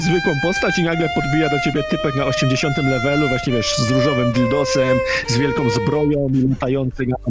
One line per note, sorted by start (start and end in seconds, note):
0.00 0.87 G5
0.92 1.74 F5
1.74 2.59 D#5
2.59 3.46 F5
3.49 4.33 D5
4.33 5.20 C5
5.24 6.11 A#4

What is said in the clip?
zwykłą postać i nagle podbija do ciebie typek na 80 levelu, właśnie wiesz, z różowym dildosem, z wielką zbroją i latający na